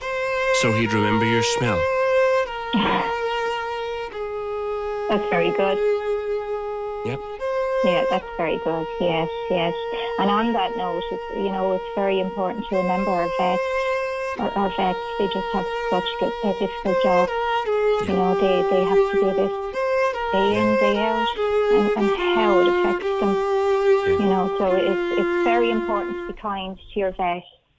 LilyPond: \new Staff \with { instrumentName = "violin" } { \time 4/4 \tempo 4 = 73 c''4 ais'4 c''4 ais'4~ | ais'4 gis'2.~ | gis'4 c''4 ais'2~ | ais'2.~ ais'8 c''8~ |
c''4. ais'2~ ais'8~ | ais'8 c''8 ais'8 gis'8 g'2 | c''8 ais'8 c''8 ais'8 gis'8. g'16 f'4 | g'2 f'2 | }